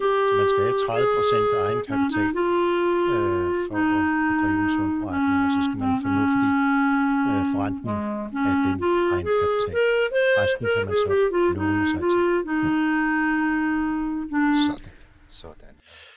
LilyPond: \new Staff \with { instrumentName = "clarinet" } { \time 4/4 \tempo 4 = 130 g'2 gis'2 | cis'8 dis'8 f'2. | dis'2. cis'4~ | cis'8 c'8 cis'2.~ |
cis'4 gis4 cis'4 f'4 | gis'4 ais'4 c''4 ais'8 gis'8 | g'8 f'8 dis'4 f'4 dis'4~ | dis'2. d'4 | }